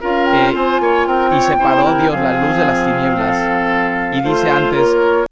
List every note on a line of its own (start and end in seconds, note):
0.00 0.54 C#4
0.00 1.58 F4
0.00 0.53 A#4
0.00 0.25 F5
0.25 0.51 G5
0.54 0.80 C4
0.54 0.81 C5
0.54 1.06 G#5
0.80 1.06 A#3
0.80 1.07 C#5
1.06 1.58 C4
1.06 1.30 A#4
1.06 2.11 G5
1.30 1.56 C#5
1.58 2.10 C3
1.58 2.11 E4
1.58 1.84 C5
1.84 2.10 A#4
2.10 4.23 F3
2.10 4.22 C4
2.10 3.15 G#4
2.10 4.74 F5
3.16 4.22 A4
4.23 4.75 A3
4.23 5.26 F4
4.23 4.73 C5
4.73 5.26 A#3
4.73 5.26 A#4
4.73 5.26 C#5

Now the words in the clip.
eh, y separó Dios la luz de las tinieblas y dice antes,